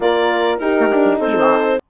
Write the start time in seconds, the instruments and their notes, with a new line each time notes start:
0.00 bassoon A#3, horn F4 A#4, clarinet D5
0.57 bassoon D#4, horn D#4 G4, clarinet A#4
0.91 bassoon D4
1.18 bassoon C4, horn A4, clarinet C5